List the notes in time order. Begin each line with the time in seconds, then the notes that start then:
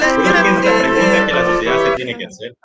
0.00 C4 E4 G4 C5
0.34 B3
0.65 A3 A4
0.98 G3
1.29 F3 F4 D5
1.64 E3 G4 C#5 E5